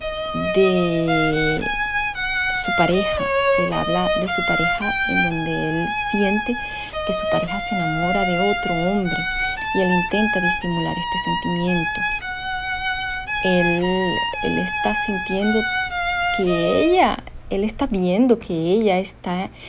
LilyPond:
\new Staff \with { instrumentName = "violin" } { \time 4/4 \tempo 4 = 113 dis''2 f''8 fis''8 gis''4 | fis''4 f''8 dis''8 cis''4 dis''4 | f''4 g''4 gis''2~ | gis''4 dis''4 f''2~ |
f''4 fis''4 a''4 gis''4 | ais''2 gis''4 fis''4~ | fis''4 gis''4 ais''4 gis''4~ | gis''4 fis''4 f''4 dis''4 | }